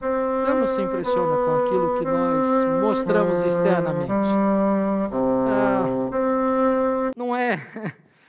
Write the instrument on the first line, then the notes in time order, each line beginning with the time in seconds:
bassoon
0.00 C4
1.03 B3
2.03 C4
3.05 F3
4.07 G3
5.10 C3
6.11 C4